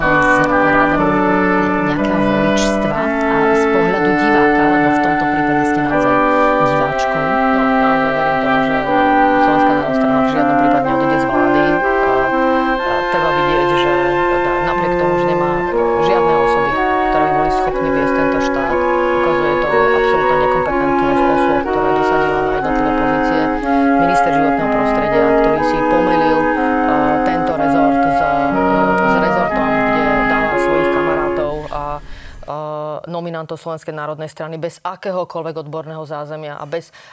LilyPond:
<<
  \new Staff \with { instrumentName = "flute" } { \time 4/4 \tempo 4 = 61 d''2 e''2 | fis''2 d''4 e''4~ | e''4 g''4 e''8 f''8 g''4~ | g''4 a''2. |
gis''4 fis''4 gis''2 | ais''4 gis''4 fis''2 | f''4 dis''4 gis''4 fis''4 | f''4 dis''2 cis''4 | }
  \new Staff \with { instrumentName = "oboe" } { \time 4/4 fis'8 g'8 a'4 b'4 a'4~ | a'2 g'2~ | g'2. c''4~ | c''1 |
cis''2 b'4 cis''4~ | cis''4. b'8 ais'4 gis'4~ | gis'1~ | gis'4 ais'4 gis'2 | }
  \new Staff \with { instrumentName = "clarinet" } { \time 4/4 d'2. cis'4 | d'2. c'4~ | c'4 d'4 c'8 d'8 e'8 f'8 | g'8 e'8 f'2.~ |
f'4 fis'2 f'4 | fis'4 f'4 fis'4 dis'4 | cis'4 c'8 cis'8 dis'2 | cis'4. c'16 ais16 c'4 f'4 | }
  \new Staff \with { instrumentName = "bassoon" } { \time 4/4 b4 fis4 g4 a4 | d2 b4 c'4~ | c'4 b4 c'4. d'8 | e'8 c'8 f'2 f4 |
ais4 dis'4 cis'4 b4 | ais8 b8 cis'4 dis'4 c'4 | cis'4 gis8 ais8 b4 c'4 | cis'4 fis4 gis4 cis4 | }
>>